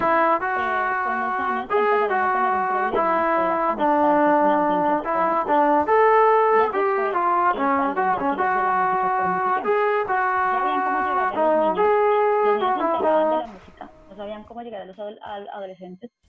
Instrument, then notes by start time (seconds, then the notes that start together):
trombone
0.00 E4
0.40 F#4
1.69 G#4
2.09 F#4
2.95 E4
3.77 D4
5.04 E4
5.47 D4
5.86 A4
6.72 G4
7.13 F4
7.56 C#4
7.96 F#4
8.19 C#4
8.37 F#4
9.64 G#4
10.08 F#4
11.35 D#4
11.76 G#4
12.60 F#4
12.79 E4
13.02 D#4